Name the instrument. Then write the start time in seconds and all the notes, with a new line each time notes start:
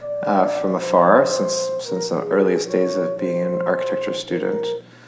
horn
0.00 D5
0.78 C5
1.86 A#4
2.12 G#4
2.66 C#5
3.18 C5
4.28 A#4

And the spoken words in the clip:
uh, from afar since since the earliest days of being an architecture student